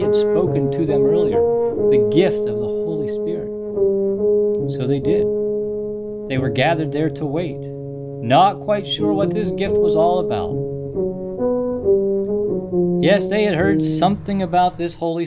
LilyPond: \new Staff \with { instrumentName = "tuba" } { \time 4/4 \tempo 4 = 137 gis4 cis4 gis4 ais4 | gis1~ | gis8 g4 gis4 cis4 gis8~ | gis2~ gis8 cis4.~ |
cis1~ | cis8 dis8 f8 fis8 gis2 | cis4 fis4 b4 g4 | gis8 fis8 f4 fis4 dis4 | }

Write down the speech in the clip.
had spoken to them earlier the gift of the Holy Spirit. So they did. They were gathered there to wait, not quite sure what this gift was all about. Yes, they had heard something about this Holy